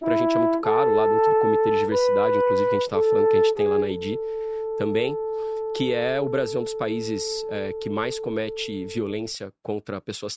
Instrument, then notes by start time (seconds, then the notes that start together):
horn
0.01 E4
0.63 A4
1.91 B4
2.92 A4
3.56 G#4
3.88 A4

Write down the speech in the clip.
para a gente é muito caro, lá dentro do Comitê de Diversidade, inclusive, que a gente estava falando que a gente tem lá na ID também, que é o Brasil é um dos países é, que mais comete violência contra pessoas